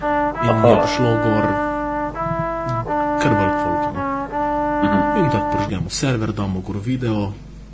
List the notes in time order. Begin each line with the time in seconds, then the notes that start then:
0.01 D4
0.34 E4
0.72 D4
2.14 E4
2.87 D4
3.93 C#4
4.29 D4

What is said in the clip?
In Aha. je prišlo gor kar velik folka. No. In tako pržgemo server, damo gor video,